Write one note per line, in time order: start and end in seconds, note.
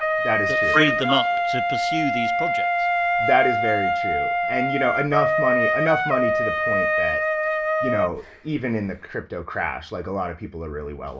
0.00 1.02 D#5
1.02 5.09 F5
5.10 5.86 D#5
5.86 6.10 F#5
6.10 8.13 D#5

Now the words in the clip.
That is that true. Freed them up to pursue these projects. That is very true. And you know enough money enough money to the point that you know even in the crypto crash, like a lot of people are really well